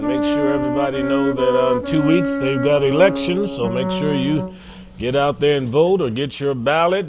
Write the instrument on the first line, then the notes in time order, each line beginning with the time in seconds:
bassoon
0.00 D4
0.91 C#4
1.36 B3
1.81 C#4
2.70 C#3
3.61 F#3